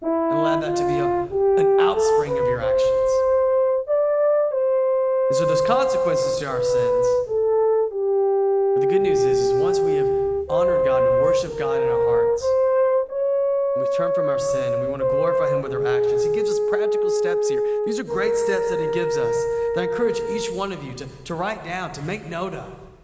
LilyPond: \new Staff \with { instrumentName = "horn" } { \time 4/4 \tempo 4 = 93 e'4 f'4 g'4 a'8 b'8 | c''2 d''4 c''4~ | c''2 b'4~ b'16 a'8.~ | a'16 g'2.~ g'8.~ |
g'16 c''4. ais'4. c''8.~ | c''16 cis''2. c''8.~ | c''16 gis'2.~ gis'8. | ais'1 | }